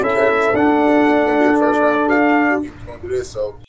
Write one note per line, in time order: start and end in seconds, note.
0.00 0.52 C#4
0.00 0.54 E4
0.00 2.62 A4
0.00 0.55 E5
0.53 2.62 D4
0.53 2.64 D4
0.53 1.60 F#5
1.60 2.09 D5
2.09 2.61 F5